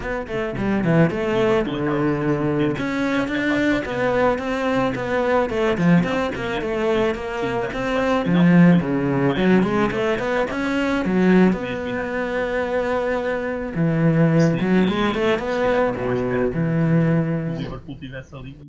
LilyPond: \new Staff \with { instrumentName = "cello" } { \time 4/4 \tempo 4 = 109 b8 a8 g8 e8 a4 d4~ | d4 cis'4 d'4 b4 | c'4 b4 a8 f8 c'8 ais8 | a4 ais4 c'4 f4 |
cis4 fis8 gis8 a8 b8 cis'4 | fis4 b2.~ | b4 e4. fis8 gis8 a8 | b4 b,4 e2 | }